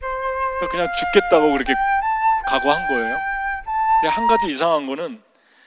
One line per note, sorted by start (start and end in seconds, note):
0.01 0.80 C5
0.80 1.61 F5
1.65 2.01 G5
2.01 2.41 A5
2.42 3.64 G5
3.65 4.06 A5
4.06 4.46 A#5